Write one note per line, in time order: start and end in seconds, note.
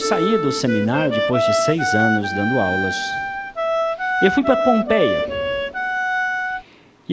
0.00 0.65 A4
0.66 0.88 B4
0.91 1.09 C5
1.09 1.31 D5
1.31 1.75 E5
1.77 2.21 F#5
2.21 3.54 G5
3.54 3.97 E5
3.97 4.41 F#5
4.42 4.86 E5
4.86 5.27 D5
5.27 5.72 C#5
5.73 6.61 F#5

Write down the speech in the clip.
saí do seminário, depois de seis anos dando aulas, eu fui para Pompeia. E